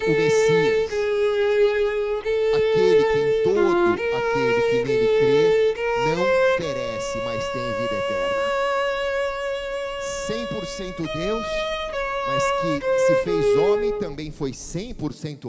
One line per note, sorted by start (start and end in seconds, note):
0.00 0.88 A4
0.89 2.22 G#4
2.24 3.55 A4
3.55 3.97 F4
3.97 4.85 A#4
4.86 5.75 A4
5.76 6.15 A#4
6.15 6.60 C5
6.62 11.03 C#5
11.04 11.92 D#5
11.92 12.80 C#5
12.81 13.25 C5
13.25 14.14 G#4